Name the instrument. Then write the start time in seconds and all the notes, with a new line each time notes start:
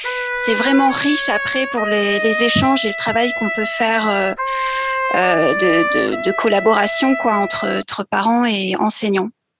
trumpet
0.04 B4
0.88 C#5
1.76 D#5
2.61 E5
4.37 C5
5.21 D5
6.11 E5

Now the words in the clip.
c'est vraiment riche après pour les, échanges et le travail qu'on peut faire euh, de, collaboration quoi, entre, parents et enseignants.